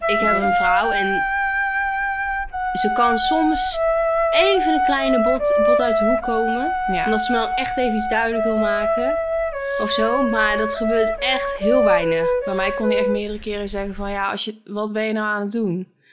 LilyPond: \new Staff \with { instrumentName = "flute" } { \time 4/4 \tempo 4 = 145 e''4 f''4 g''2~ | g''2 fis''2~ | fis''4 e''2 fis''4 | e''4 d''4 e''4 fis''4~ |
fis''1 | e''2. cis''4~ | cis''2 e''4 cis''4 | d''4 b'4 cis''4 b'4 | }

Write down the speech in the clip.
ik heb Nee. een vrouw en ze kan soms even een kleine bot, bot uit de hoek komen. Ja. Omdat ze me dan echt even iets duidelijk wil maken. Of zo. Maar dat gebeurt echt heel weinig. Bij mij kon hij echt meerdere keren zeggen van... ja, als je, wat ben je nou aan het doen?